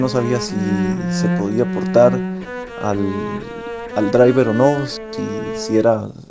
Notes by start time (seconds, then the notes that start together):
0.00 G#3
0.49 F#3
0.97 F3
1.43 F#3
2.44 B3
2.67 A#3
2.95 G#3
3.41 A#3
3.90 B3
4.16 C#4
4.41 D4
4.89 A3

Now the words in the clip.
no sabía si se podía aportar al, al driver o no, si, si era